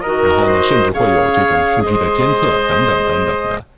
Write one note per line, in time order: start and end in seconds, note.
0.00 0.93 D#3
0.00 0.92 F#4
0.00 0.46 A#4
0.00 0.90 D#5
0.46 0.91 C5
0.92 1.83 C#3
0.92 3.60 G#4
0.92 1.83 C#5
0.92 1.81 F5
1.81 3.60 G#3
1.81 3.60 C5
1.81 3.60 D#5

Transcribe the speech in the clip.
然后呢，甚至会有这种数据的监测等等等等的。